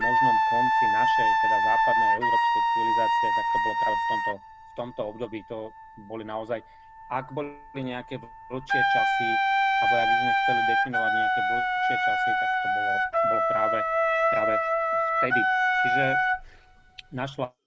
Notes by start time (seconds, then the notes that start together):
0.00 A5
2.20 A#5
4.34 A5
8.69 G5
10.92 F#5
13.13 E5
15.30 F#5